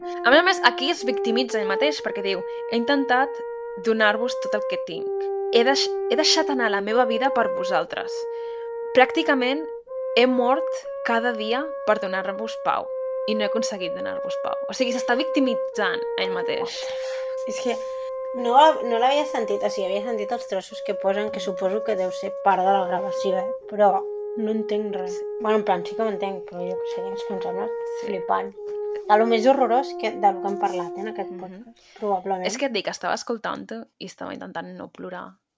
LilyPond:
\new Staff \with { instrumentName = "horn" } { \time 4/4 \tempo 4 = 61 f'4 g'8 a'8 ais'2 | c''4 g'2 c''4 | ais'2 c''4 cis''4~ | cis''4 c''4 cis''4 c''4 |
ais'4 c''2.~ | c''4 cis''2 c''4 | gis'2. ais'4~ | ais'4 gis'8 fis'8 f'2 | }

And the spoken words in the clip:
A més a més, aquí es victimitza ell mateix perquè diu he intentat donar-vos tot el que tinc. He, deix he deixat anar la meva vida per vosaltres. Pràcticament he mort cada dia per donar-vos pau i no he aconseguit donar-vos pau. O sigui, s'està victimitzant ell mateix. És que no, no l'havia sentit, o sigui, havia sentit els trossos que posen, que suposo que deu ser part de la gravació, eh? Però no entenc res. Sí. Bueno, en plan, sí que ho entenc, però jo què sé, és que em sembla Sí. flipant. De lo més horrorós que, de lo que hem parlat eh, en aquest podcast, probablement. És que et dic, estava escoltant-ho i estava intentant no plorar